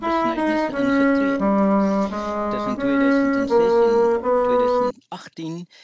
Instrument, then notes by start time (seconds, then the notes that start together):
bassoon
0.01 E4
0.36 D#4
0.72 C#4
1.39 G3
2.09 G#3
2.76 C#4
3.49 A#3
4.22 B3